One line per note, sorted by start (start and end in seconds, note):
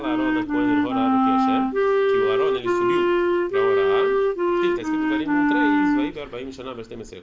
0.00 0.43 D#4
0.45 0.87 D4
0.87 1.72 C4
1.72 2.59 G4
2.64 3.50 F4
3.50 4.35 G4
4.35 4.79 F4
4.79 5.23 D#4
5.23 6.10 D4